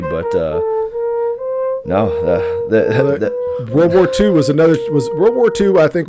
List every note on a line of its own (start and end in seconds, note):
0.01 0.21 C5
0.21 0.44 A#4
0.50 0.91 A4
0.91 1.37 A#4
1.37 1.83 C5
1.84 2.73 A#4
2.73 3.19 A4
3.20 3.66 B4
3.68 4.57 C5
4.57 5.94 A#4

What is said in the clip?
but uh, no, uh, that, World War II was another was World War II. I think